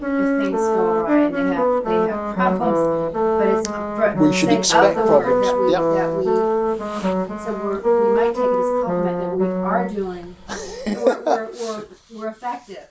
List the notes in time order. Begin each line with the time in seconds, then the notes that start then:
0.00 C#4
0.51 A3
1.06 D4
1.31 C#4
1.55 B3
1.84 A3
2.09 G#3
2.35 F#3
2.59 E3
3.13 A3
3.62 G#3
4.14 F#3
4.68 E3
4.93 A3
5.22 B3
5.73 E3
6.24 A3
6.78 G#3
7.01 F#3
7.27 G#3
7.83 A#3
8.33 B3
8.85 F3
9.38 F#3